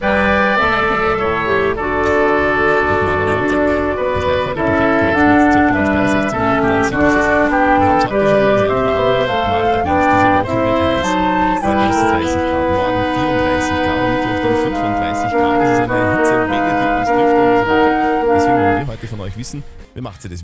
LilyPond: <<
  \new Staff \with { instrumentName = "flute" } { \time 4/4 \tempo 4 = 102 g''4 e''2 d''4~ | d''2.~ d''8. e''16~ | e''8. fis''4 e''2 d''16~ | d''8. g''4 d''4 e''4 f''16~ |
f''8. g''4 e''4 a''4 g''16~ | g''8. fis''2.~ fis''16~ | fis''4 f''2 dis''4 | f''2 fis''4 f''4 | }
  \new Staff \with { instrumentName = "oboe" } { \time 4/4 d''2 cis''4 a'4~ | a'2~ a'8. b'4 a'16~ | a'4.~ a'16 b'4 a'8 g'8 fis'16~ | fis'8. g'8 a'8 b'4 c''4~ c''16~ |
c''8. d''4 c''2 b'16~ | b'16 ais'8 b'2.~ b'16~ | b'2 ais'8 gis'8 fis'4 | b'4 ais'2~ ais'8 gis'8 | }
  \new Staff \with { instrumentName = "clarinet" } { \time 4/4 b'4 a'4. g'8 fis'4~ | fis'2.~ fis'8. e'16~ | e'8. d'2 cis'4 d'16~ | d'4.~ d'16 g'2 a'16~ |
a'8. d'4 e'4 dis'4 e'16~ | e'4.~ e'16 dis'2~ dis'16~ | dis'2 d'4 dis'4~ | dis'4 d'4 dis'4 d'4 | }
  \new Staff \with { instrumentName = "bassoon" } { \time 4/4 g4 a4 a,4 d4~ | d4.~ d16 d'4 b4 cis'16~ | cis'8. d'4 g4 a4 d16~ | d8. b4 g4 c'8 b8 a16~ |
a8. b4 c'4 fis4 g16~ | g16 a8 b2.~ b16~ | b8 ais8 gis4 ais4 b8 ais8 | gis4 ais4 dis4 ais4 | }
>>